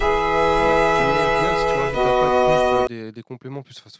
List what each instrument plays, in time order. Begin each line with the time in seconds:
0.00 bassoon E3, saxophone G#4, viola B4, violin E5
1.92 bassoon B3, saxophone F#4, violin D#5